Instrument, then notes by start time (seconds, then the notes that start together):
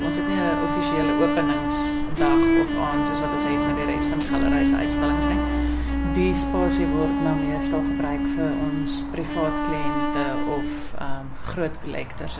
viola
0.00 D4
2.17 E4
2.67 D4
4.27 C#4
4.79 D4
5.85 C#4
9.28 D4